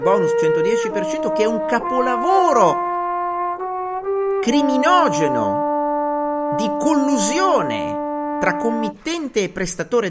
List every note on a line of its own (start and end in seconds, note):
0.00 0.90 A#4
0.90 1.80 D#4
1.82 3.58 F4
3.58 4.03 F#4
4.03 4.47 G4
4.47 8.95 D4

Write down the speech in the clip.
bonus 110%, che è un capolavoro criminogeno di collusione tra committente e prestatore